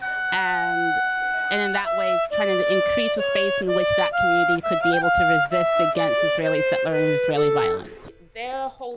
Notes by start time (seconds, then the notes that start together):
0.00 F#5
1.83 E5
2.30 D5
3.17 C#5
3.67 D5
4.12 F5
4.62 E5
4.81 F5
4.92 G5
5.02 F5
5.50 E5
5.95 D5
6.42 C5
6.90 B4
7.34 A4